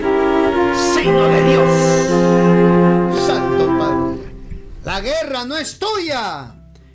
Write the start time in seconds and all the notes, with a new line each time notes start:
0.00 C#4 E4 G4 A#4
0.52 F4
1.02 E3 C4 G4 C5
2.06 F3 F4 G#4
3.10 C3 G4
3.62 E4